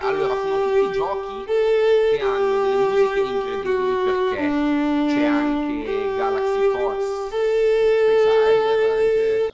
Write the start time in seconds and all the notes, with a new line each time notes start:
0.01 G4
1.47 A4
2.20 G4
3.65 F#4
4.37 D4
5.86 G4
7.31 A4